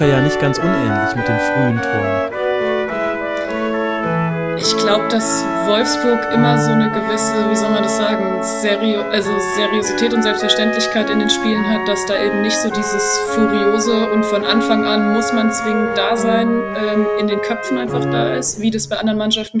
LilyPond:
<<
  \new Staff \with { instrumentName = "clarinet" } { \time 4/4 \tempo 4 = 104 d''4 e''8 fis''8 g''4 fis''8 e''8 | d''4 e''8 d''8 cis''4 b'4 | a'4 e''4 fis''2 | e''1 |
a''4 gis''8 fis''8 gis''2 | ais''4 gis''4 fis''4 f''4 | dis''4 f''2. | e''8 dis''2~ dis''8 cis''4 | }
  \new Staff \with { instrumentName = "trumpet" } { \time 4/4 a'2 b'4 cis''4 | b'2~ b'8 a'4 gis'8 | e'4 a'2.~ | a'2.~ a'8 b'8 |
cis''4 b'8 a'8 dis''4 cis''4~ | cis''4 dis''4 c''4 cis''4 | c''4 cis''2.~ | cis''2 c''4 gis'4 | }
  \new Staff \with { instrumentName = "horn" } { \time 4/4 fis'4 e'4 d'4 cis'4 | fis'4 e'2. | cis'4 e'4 d'2 | cis'1 |
fis'2. f'4 | fis'4 dis'4 gis'2~ | gis'2. ais'4~ | ais'4 gis'4. fis'8 f'4 | }
  \new Staff \with { instrumentName = "double bass" } { \time 4/4 d'4 cis'4 b4 ais4 | b8 a8 gis4 a4 e4 | a4 cis'4 d'4 d4 | a2.~ a8 gis8 |
fis8 e'8 d'4 b4 cis'4 | fis4 c'4 gis4 cis'4 | gis4 cis'4. c'8 ais8 gis8 | g4 gis2 cis4 | }
>>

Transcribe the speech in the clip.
her ja nicht ganz unähnlich mit den frühen Toren. Ich glaube, dass Wolfsburg immer so eine gewisse, wie soll man das sagen, Serio also Seriosität und Selbstverständlichkeit in den Spielen hat, dass da eben nicht so dieses Furiose und von Anfang an muss man zwingend da sein, ähm, in den Köpfen einfach da ist, wie das bei anderen Mannschaften